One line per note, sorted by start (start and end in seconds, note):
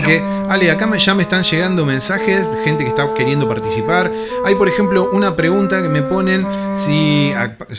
0.00 1.07 G3
1.07 2.14 G#3
2.14 4.28 A3
4.28 5.35 B3
5.36 6.41 C4
6.41 7.48 G3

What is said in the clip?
porque Ale, acá me- ya me están llegando mensajes, gente que está queriendo participar. Hay, por ejemplo, una pregunta que me ponen, si ah,